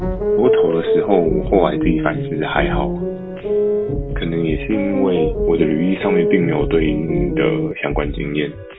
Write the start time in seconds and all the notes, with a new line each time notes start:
0.00 F#3
0.19 G#3
0.44 A3
0.65 B3
0.84 A3
1.04 G#3
1.29 F#3
1.50 F3
1.70 D#3
2.12 C#3
2.57 F3
2.99 F#3
3.43 G#3
3.88 C#3
4.71 C#4
4.92 C4
5.14 A#3
5.34 G#3
5.57 F#3
6.01 G#3
6.40 C#3
6.85 F#3
7.07 F3
7.28 D#3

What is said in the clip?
我投的时候，我后来自己反思还好。可能也是因为我的履历上面并没有对应的相关经验，